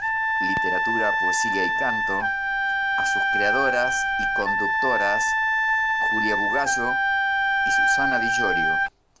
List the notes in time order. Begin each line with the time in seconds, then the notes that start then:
0.00 A5
2.21 G5
4.44 A5
6.65 G5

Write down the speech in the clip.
Literatura, Poesía y Canto a sus creadoras y conductoras Julia Bugallo y Susana Di